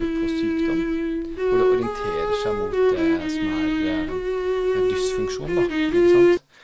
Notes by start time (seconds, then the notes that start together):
0.00 E4
1.37 F#4
1.82 G#4
2.72 F#4
2.97 E4
3.19 D#4
4.07 F#4
5.47 F4
5.69 D#4
5.92 F4